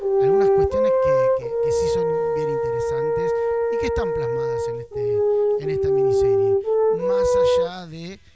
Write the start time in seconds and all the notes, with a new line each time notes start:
0.00 G4
0.70 C5
1.41 A#4
4.91 G#4
5.62 G4
6.63 A4
6.98 B4